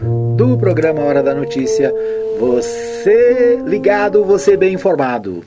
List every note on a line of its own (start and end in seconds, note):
0.00 0.80 A#2
0.80 1.61 A#3
1.61 2.43 A3
2.43 3.24 A#3
3.27 4.07 C4
4.07 4.85 C#4